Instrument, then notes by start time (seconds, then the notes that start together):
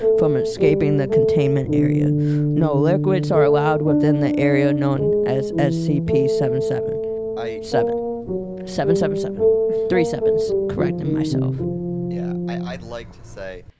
tuba
0.00 A3
0.58 G3
1.09 A3
1.68 D3
3.32 A3
3.85 D4
4.97 G#3
5.51 E3
6.07 A3
7.71 A#3
8.27 F#3
8.82 G3
9.38 A3
9.92 A#3
10.20 A3
10.48 G3
10.78 F3
11.03 D#3
11.30 C3
11.59 F3